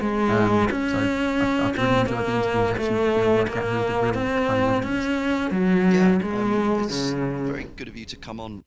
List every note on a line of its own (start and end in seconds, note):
0.00 0.69 G#3
0.71 1.74 C#4
1.76 2.06 C4
2.06 2.75 A#3
2.77 3.46 A3
3.47 4.14 A#3
4.14 4.82 C4
4.82 5.50 C#4
5.50 6.19 F#3
6.22 6.88 G#3
6.88 7.57 C#3